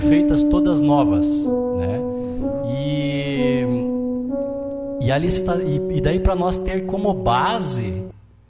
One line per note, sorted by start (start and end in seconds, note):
0.00 1.43 D4
1.45 2.40 B3
2.41 3.35 C#4
3.35 4.28 B3
4.28 5.23 C#4
5.25 8.10 F#3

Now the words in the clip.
feitas todas novas, né? Uhum. E e, a licita, e, e daí para nós ter como base